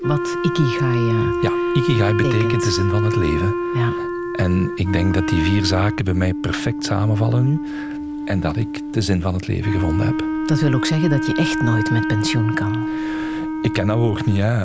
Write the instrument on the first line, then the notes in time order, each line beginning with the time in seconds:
clarinet
0.00 F4
4.82 D#4
6.00 D4
9.59 D#4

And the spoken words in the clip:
wat Ikigai... eh, Ja, Ikigai betekent Betekent. de zin van het leven. ja. En ik denk dat die vier zaken bij mij perfect samenvallen nu. En dat ik de zin van het leven gevonden heb. Dat wil ook zeggen dat je echt nooit met pensioen kan. Ik ken dat woord niet, hè.